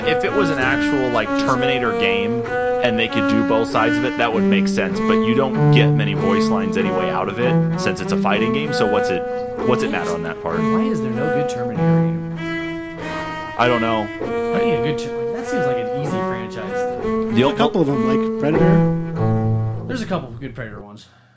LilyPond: \new Staff \with { instrumentName = "double bass" } { \time 4/4 \tempo 4 = 97 b8 cis'8 d'4 cis'8 b8 ais4 | b4 cis'4 d'4 g4 | a4 d4 a4 fis4 | e8 fis8 g8 a8 b4. a8 |
gis4 a4 b4 e4 | e'4 dis'4 e'4 ais4~ | ais4 b4 fis4 b8 a8 | gis4 a4 e4 a,4 | }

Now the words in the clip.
like If it was an actual like switches. Terminator game and they could do both sides of it, that would make sense. But you don't get many voice lines anyway out of it since it's a fighting game. So what's it? What's it matter is- on that part? Man, why is there no good Terminator game? I don't know. I need a good Ter- like that seems like an easy franchise to. The A couple of them, like Predator. There's a couple of good Predator ones.